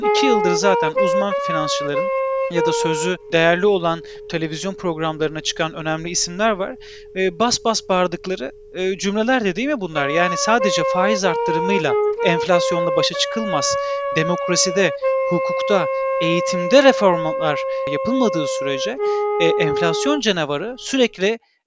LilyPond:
\new Staff \with { instrumentName = "saxophone" } { \time 4/4 \tempo 4 = 95 gis'4 ais'8 c''8 cis''4 c''4 | ais'4 gis'2.~ | gis'1~ | gis'2.~ gis'8. cis''16~ |
cis''8. c''4 ais'4 gis'8 ais'8 c''16~ | c''8. cis''2. c''16~ | c''1~ | c''2 gis'2 | }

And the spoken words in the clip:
iki yıldır zaten uzman finansçıların ya da sözü değerli olan televizyon programlarına çıkan önemli isimler var. E, bas bas bağırdıkları e, cümleler de değil mi bunlar? Yani sadece faiz arttırımıyla enflasyonla başa çıkılmaz. Demokraside hukukta, eğitimde reformlar yapılmadığı sürece, eee, enflasyon canavarı sürekli